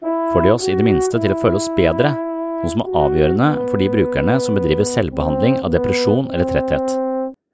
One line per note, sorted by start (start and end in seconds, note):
0.02 0.58 E4
0.59 1.12 F#4
1.12 2.82 E4
2.84 3.39 F#4
3.39 5.09 B3
5.10 5.64 C4
5.64 6.21 B3
6.22 7.34 C4